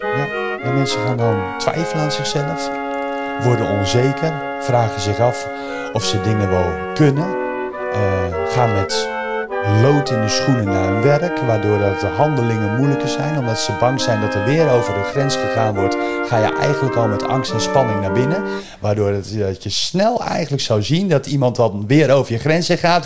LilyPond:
<<
  \new Staff \with { instrumentName = "trumpet" } { \time 4/4 \tempo 4 = 103 dis''4 f''4 fis''2 | f''1~ | f''2~ f''16 cis''4.~ cis''16~ | cis''16 b'4 d''4 e''4 fis''8.~ |
fis''16 g''4 dis''4 f''4 g''8.~ | g''2 gis''4 g''4 | gis''4 g''8 f''8 dis''4 f''4 | ais'4 c''16 ais'16 c''8 d''4 ais'4 | }
  \new Staff \with { instrumentName = "clarinet" } { \time 4/4 b'8 ais'8 gis'4 ais'4 c''4 | cis''1~ | cis''4.~ cis''16 b'8 ais'4.~ ais'16~ | ais'16 fis'4 b'4 cis''4 c''8.~ |
c''16 d''4 c''4 ais'4.~ ais'16~ | ais'1 | c''4 d''4 c''4 ais'4 | g'2 a'4 g'4 | }
  \new Staff \with { instrumentName = "saxophone" } { \time 4/4 gis'8 fis'8 f'8 dis'8 cis'4 gis'4~ | gis'1~ | gis'2~ gis'16 fis'4.~ fis'16~ | fis'16 d'4 fis'4 g'4 a'8.~ |
a'16 g'2 f'4 dis'8.~ | dis'2 ais4 dis'4~ | dis'4 d'4 g'4 f'4 | dis'2 d'2 | }
  \new Staff \with { instrumentName = "bassoon" } { \time 4/4 gis4 cis'8 c'8 ais4 gis4 | cis'1~ | cis'4~ cis'16 cis4 fis4.~ fis16~ | fis16 b,4 b4 ais4 a8.~ |
a16 b4 c'4 d'4 dis'8.~ | dis'2 d'4 dis'4 | c'4 b4 c'4 d'4 | dis'4 c'4 fis4 g4 | }
>>